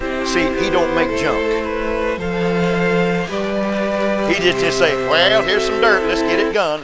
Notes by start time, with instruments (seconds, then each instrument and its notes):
0.00 cello C4, viola E4, violin G4 C5
0.55 cello B3
1.08 cello A3, violin A4
1.63 violin B4
2.17 cello F3, viola A4, violin C5 F5
3.28 cello G3, viola G4, violin B4 D5
4.33 cello C3, violin C5 E5
5.43 cello C4, viola F#4, violin A4
6.00 viola E4